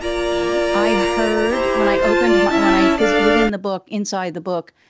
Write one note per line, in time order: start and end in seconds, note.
0.00 1.49 A#3
0.00 1.49 F4
0.00 1.52 D5
0.00 2.00 A#5
1.49 1.99 E4
1.49 1.99 G4
1.49 2.26 C5
2.00 2.49 F4
2.00 2.50 F4
2.00 3.00 A5
2.26 2.50 D5
2.49 2.99 C#4
2.49 2.98 E4
2.49 2.97 E5
2.97 3.49 D4
2.97 3.48 A4
2.97 3.47 D5
2.97 3.49 F5